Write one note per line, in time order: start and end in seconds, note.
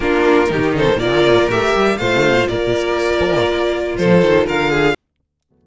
0.00 0.49 A#3
0.00 0.47 D4
0.00 0.50 F4
0.00 0.73 A#4
0.47 0.98 D#3
0.47 0.96 D#4
0.47 0.76 G4
0.76 0.98 A4
0.76 0.99 C5
0.98 1.47 A#3
0.98 1.49 F4
0.98 1.97 A#4
0.98 1.49 D5
1.49 1.74 A3
1.49 1.99 G4
1.49 1.97 E5
1.75 1.98 G3
1.97 2.47 A3
1.97 4.95 F4
1.97 2.49 C5
1.97 2.47 F5
2.47 3.98 A#3
2.47 3.97 A#4
2.47 3.96 D5
3.97 4.21 F3
3.97 4.46 A4
3.97 4.46 C5
4.21 4.46 D#3
4.46 4.95 D3
4.46 4.70 A#4
4.46 4.95 F5
4.70 4.95 G#4